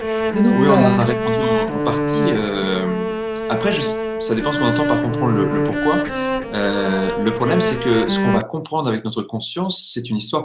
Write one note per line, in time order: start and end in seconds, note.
0.00 0.33 A3
0.33 1.01 G3
1.02 1.68 A3
1.68 2.35 D3
2.36 4.39 A3
4.40 5.05 D4
5.05 5.72 D3
5.72 6.06 D4
6.08 6.42 C4
6.42 7.41 A#3
7.41 7.74 A3
7.74 8.07 A#3
8.07 8.40 G3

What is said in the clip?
De nos oui, on a répondu en, partie. Euh, après, ça dépend ce qu'on entend par comprendre le pourquoi. Euh, le problème, c'est que ce qu'on va comprendre avec notre conscience, c'est une histoire